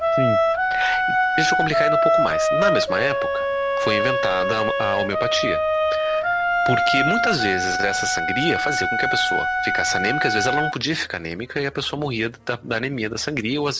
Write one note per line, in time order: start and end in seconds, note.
0.00 0.56 E5
0.56 1.69 F#5
1.71 2.27 E5
2.27 2.84 D#5
2.87 5.11 C#5
5.11 6.22 D#5
6.22 7.35 F5
7.36 10.72 F#5